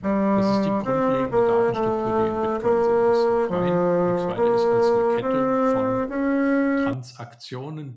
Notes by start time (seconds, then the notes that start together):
0.02 G3
0.84 C4
1.31 A#3
1.73 A3
2.62 A#3
3.48 F3
4.36 A#3
5.21 C4
6.09 C#4